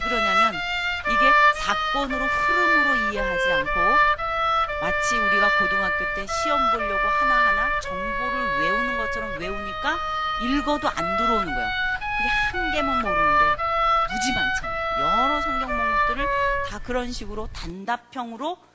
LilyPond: \new Staff \with { instrumentName = "oboe" } { \time 4/4 \tempo 4 = 115 e''4 f''4 d''4 dis''4 | d''2 c''4 d''4 | e''4 d''2. | e''4 d''2 cis''4~ |
cis''2 dis''2~ | dis''4 e''4 fis''4 gis''4 | fis''8 e''8 d''4 e''4 fis''4 | e''2 d''4 cis''4 | }